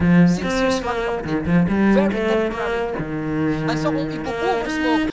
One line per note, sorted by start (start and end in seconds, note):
0.00 0.41 F3
0.43 0.81 C4
0.81 1.24 A#3
1.24 1.45 D#3
1.45 1.67 F3
1.68 2.10 G3
2.11 2.51 A3
2.51 2.93 A#3
2.98 4.24 D#3
4.24 4.65 A#3
4.65 5.07 D#4